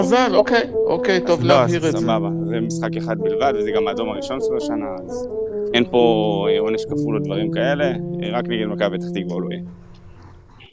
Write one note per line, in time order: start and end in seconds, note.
0.00 0.44 C4
0.44 0.67 B3
0.71 0.94 A3
0.94 1.38 B3
1.38 1.84 B2
1.86 3.19 E3
3.19 3.42 A3
3.43 3.66 G#3
3.69 3.90 A3
3.90 4.13 B3
4.13 4.36 C#4
4.37 4.60 A3
4.60 4.80 D4
4.80 5.03 C#4
5.08 5.28 B3
5.28 5.49 A3
5.49 5.72 G#3
5.73 5.96 F#3
5.97 6.41 E3
6.41 6.87 A3
6.88 7.33 D3
7.33 7.78 E3
7.79 9.62 F3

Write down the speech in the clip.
מזל, אוקיי, אוקיי, אז טוב לא, אז להבהיר את זה. סבבה, זה משחק אחד בלבד, וזה גם האדום הראשון שלו השנה, אז אין פה אה, עונש כפול או דברים כאלה, אה, רק נגד מכבי פתח תקווה לא יהיה.